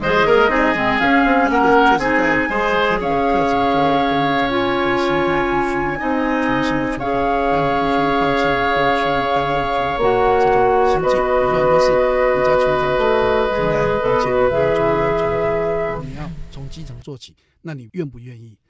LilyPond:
<<
  \new Staff \with { instrumentName = "flute" } { \time 4/4 \tempo 4 = 120 dis''2 f''4 fis''4 | gis''2 f''2~ | f''4 gis''2.~ | gis''2 f''2~ |
f''1 | fis''2 dis''2~ | dis''1~ | dis''4 e''2. | }
  \new Staff \with { instrumentName = "oboe" } { \time 4/4 c''8 ais'8 gis'2 ais'4 | gis'4 c''4 cis''2~ | cis''1 | dis''2 cis''2~ |
cis''1~ | cis''2 b'2~ | b'1~ | b'1 | }
  \new Staff \with { instrumentName = "clarinet" } { \time 4/4 gis'4 dis'8 c'8 cis'2 | dis'4 gis'2.~ | gis'4 f'2. | dis'2 gis'2~ |
gis'1 | fis'1~ | fis'2. gis'4 | a'8 fis'8 gis'2. | }
  \new Staff \with { instrumentName = "bassoon" } { \time 4/4 gis8 ais8 c'8 gis8 cis'8 c'8 ais4 | c'4 gis4 cis'2~ | cis'1 | c'2 cis'2~ |
cis'1 | ais2 b2~ | b2 a4 gis4 | b4 e2. | }
>>